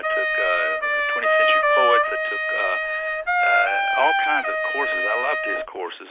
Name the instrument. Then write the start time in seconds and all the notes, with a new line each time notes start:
trumpet
0.02 D#5
0.81 D5
1.22 D#5
1.62 D5
2.03 D#5
3.25 F5
3.66 G5
4.43 D#5